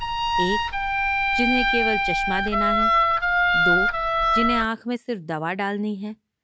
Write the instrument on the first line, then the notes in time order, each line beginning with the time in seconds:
oboe
0.00 A#5
0.72 G5
2.51 E5
3.20 F5
3.92 E5